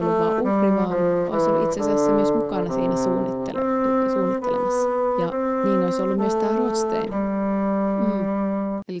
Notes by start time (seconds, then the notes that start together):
0.00 A3
0.43 G3
0.88 F3
1.30 E3
1.77 D3
2.66 C3
3.53 C4
4.40 B3
5.29 C4
6.17 A3
7.10 G3